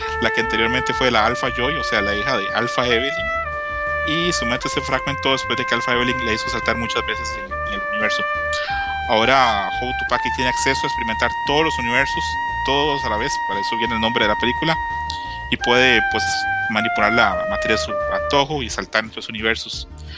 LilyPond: \new Staff \with { instrumentName = "trumpet" } { \time 4/4 \tempo 4 = 104 a'2 d''2~ | d''4 e''4 d''2 | c''1~ | c''4 d''2 g''4~ |
g''4. a''8 ais''2~ | ais''1~ | ais''2. g''4~ | g''4 f''4 dis''4 d''4 | }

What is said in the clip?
la que anteriormente fue la Alpha Joy, o sea, la hija de Alpha Evelyn, y su mente se fragmentó después de que Alpha Evelyn le hizo saltar muchas veces en, el universo. Ahora Ho Tupaki tiene acceso a experimentar todos los universos, todos a la vez, para eso viene el nombre de la película, y puede pues manipular la materia de su antojo y saltar entre los universos.